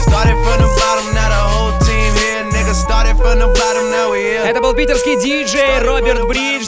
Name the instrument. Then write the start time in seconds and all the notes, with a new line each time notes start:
flute
0.00 A#4
0.48 C5
1.04 C#5
3.19 B4
4.22 A#4
4.73 B4
5.28 C#5
5.80 A#4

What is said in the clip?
Started from the bottom, now the whole team here. Nigga, started from the bottom, now we here. Это был питерский диджей Роберт Бридж.